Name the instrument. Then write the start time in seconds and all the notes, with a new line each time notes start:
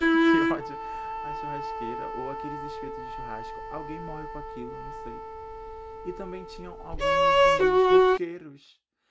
violin
0.00 E4
0.58 A4
6.99 C#5
7.59 F#4